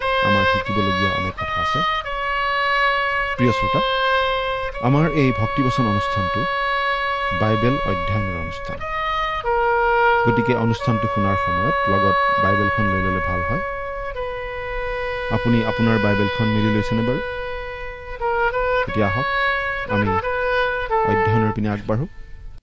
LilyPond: \new Staff \with { instrumentName = "oboe" } { \time 4/4 \tempo 4 = 89 c''4 cis''4 dis''4 cis''4~ | cis''4 c''2 cis''4~ | cis''1~ | cis''4 dis''4 ais'2 |
cis''1~ | cis''4 b'2.~ | b'2. ais'8 b'8 | cis''4. b'16 a'16 b'4 a'4 | }